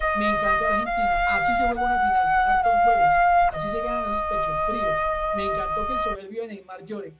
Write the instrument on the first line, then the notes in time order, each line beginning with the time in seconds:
flute
0.00 D#5
0.85 F5
1.74 F#5
2.62 F5
3.51 D#5